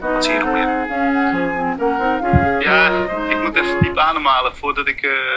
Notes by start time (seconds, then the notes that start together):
0.00 B3 D#4 F#4 D#5
0.23 G#4 E5
0.42 C4 A4 F#5
0.66 G#4
0.88 C#4 F5
1.12 F#5
1.31 F3 G#5
1.54 C4
1.76 A#3 C#4 A#4 F#5
1.98 C4 D#4
2.18 C#4 F4 G#4 F5
2.42 G#4
2.65 F#3 F#4 A#4 D#5
2.86 F4
3.07 G#3 D#4 C5
3.52 C#3 F4 G#4 C#5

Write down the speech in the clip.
Wat zie je nog meer? Ja, ik moet even diep ademhalen voordat ik